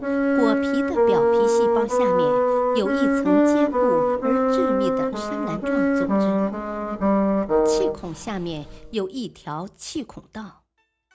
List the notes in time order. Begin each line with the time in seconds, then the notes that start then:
0.00 C#4
0.94 A#3
1.88 B3
2.84 C#4
3.23 D4
3.71 B3
4.21 C4
5.11 G#3
5.62 C#4
6.07 G3
6.51 G#3
6.99 G3
7.47 D#3